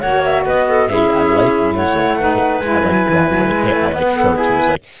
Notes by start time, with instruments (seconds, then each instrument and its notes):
0.00 cello A#3, saxophone F#4, clarinet C#5, flute F#5
0.23 flute E5
0.44 cello B3, clarinet B4, flute D#5
0.67 clarinet A4
0.88 cello C#4, saxophone E4, clarinet G#4, flute E5
1.74 cello A3, clarinet C#5, flute F#5
2.19 saxophone D#4, clarinet B4
2.60 cello G#3, saxophone E4, flute G#5
2.84 cello F#3
3.08 cello E3
3.30 cello F#3
3.49 cello G#3
3.69 cello A3
3.92 cello B3, saxophone B3, flute F#5
4.15 clarinet A4
4.35 cello E4, clarinet G#4, flute G#5
4.57 clarinet B4